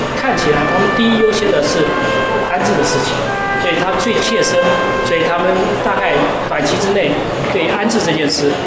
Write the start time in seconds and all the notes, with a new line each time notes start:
0.00 D5
1.62 C5
2.58 B4
3.23 G4
3.87 C5
5.79 B4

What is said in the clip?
看起来，他们第一优先的是安置的事情，所以他最切身，所以他们大概短期之内对安置这件事